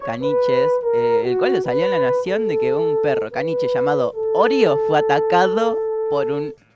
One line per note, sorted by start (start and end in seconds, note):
0.00 0.20 C#5
0.21 0.82 B4
0.82 1.23 A#4
1.23 1.64 F#4
1.64 2.25 B4
2.26 3.29 A4
3.31 4.13 B4
4.13 6.58 A4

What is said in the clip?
caniches, eh, el cual salió en la nación de que un perro caniche llamado Fue atacado por un...